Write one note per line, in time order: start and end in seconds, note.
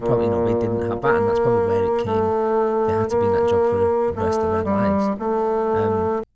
0.00 1.02 A#2
1.02 2.05 A#3
2.05 3.08 A3
3.09 4.12 A#3
4.15 4.64 A3
4.64 5.15 G3
5.19 6.23 A3